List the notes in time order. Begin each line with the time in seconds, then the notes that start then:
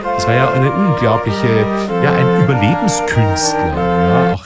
0.00 A3 F4 C5 F5
0.62 A#3 A#4 D5
1.26 G3 G4 D#5
1.87 F3 C4 A4 F5
2.49 A#3 D4 A#4
3.10 D#3 D#4 G5
3.41 D4
3.70 F3 C4 A4 F5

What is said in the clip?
das war ja eine unglaubliche, ja, ein Überlebenskünstler, ja, auch